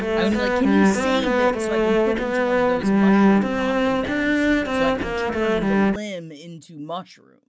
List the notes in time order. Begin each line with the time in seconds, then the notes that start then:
0.00 A3
0.34 B3
0.64 G3
0.94 C4
1.23 B3
1.54 A3
2.18 B3
2.82 G3
3.42 C4
4.07 D4
4.66 C4
5.01 A#3
5.33 A3
5.61 G3